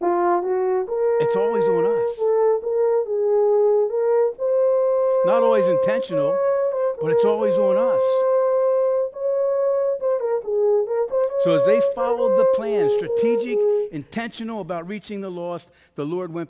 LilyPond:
\new Staff \with { instrumentName = "horn" } { \time 4/4 \tempo 4 = 138 f'4 fis'4 ais'2~ | ais'4 a'4 ais'4 gis'4~ | gis'4 ais'4 c''2~ | c''2 cis''4. c''8 |
ais'4 c''2.~ | c''4 cis''2 c''8 ais'8 | gis'4 ais'8 c''8 cis''4. c''16 ais'16 | c''4 gis'4 ais'4 gis'4 | }